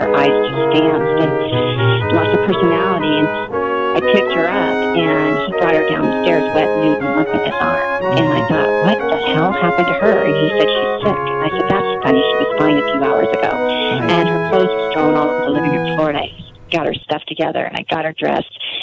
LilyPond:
<<
  \new Staff \with { instrumentName = "trumpet" } { \time 4/4 \tempo 4 = 120 gis'2 g'4 gis'8 ais'8 | b'4 cis''4 b'4 cis''4 | dis''8 e''8 fis''4 e''4 dis''4 | gis''2 f''8 fis''8 gis''4 |
ais''4 gis''4 fis''4 f''4 | dis''2 cis''2 | dis''4 e''4 fis''2 | gis''4 fis''2 gis''4 | }
  \new Staff \with { instrumentName = "horn" } { \time 4/4 dis'4 e'4 dis'4. g'8 | gis'4 ais'4 gis'4 fis'4~ | fis'4 gis'2 fis'4 | gis'4 c''4 gis'4 cis''4~ |
cis''4 c''4 ais'4 gis'8 cis''8~ | cis''4 c''4 gis'4 ais'4 | b'2 cis''4 b'8 a'8 | gis'4 cis''4 b'2 | }
  \new Staff \with { instrumentName = "trombone" } { \time 4/4 b4 ais2 b8 cis'8 | dis'4 e'4 dis'4 cis'4 | b8 cis'8 dis'4 cis'4 ais4 | dis'2 cis'8 dis'8 f'4 |
fis'8 f'8 dis'4 cis'8 dis'8 f'4 | ais'4 gis'8 fis'8 f'4 fis'4~ | fis'4 e'2 dis'4 | e'2 dis'4 b4 | }
  \new Staff \with { instrumentName = "tuba" } { \time 4/4 gis4 cis4 dis8 cis8 b,8 ais,8 | gis,8 gis8 g4 gis4 ais4 | b4 c'4 cis'2 | c'4 gis4 cis'2 |
fis4 gis4 ais8 c'8 cis'4 | g4 gis4 cis4 fis4 | a4 gis4 a4 b4 | e4 a4 b4 e4 | }
>>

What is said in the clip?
Her eyes just danced, and lots of personality. And I picked her up, and he brought her down the stairs, wet, nude, and limp in his arm. And I mm-hmm. thought, what the hell happened to her? And he said she's sick. And I said, that's funny. She was fine a few hours ago Right. and her clothes were strewn all over the living room floor. And I got her stuff together and I got her dressed